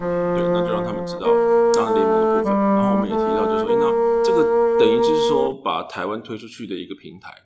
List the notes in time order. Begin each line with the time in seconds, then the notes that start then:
0.00 F3
1.23 A#3
1.84 A3
2.43 G3
3.09 A3
3.65 A#3